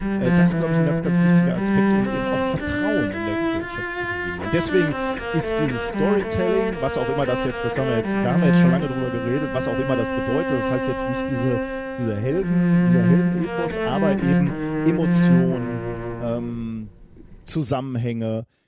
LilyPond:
\new Staff \with { instrumentName = "cello" } { \time 4/4 \tempo 4 = 116 g8 f8 e4 f4 g4 | c'4 d'4 e'4 f'4~ | f'8 e'8 d'8 c'8 ais8 a8 ais8 g8 | a4 ais4 c'8 ais8 a8 g8 |
f4 c'2.~ | c'1 | f2 ais8 a8 g8 f8 | dis4 f4 ais,2 | }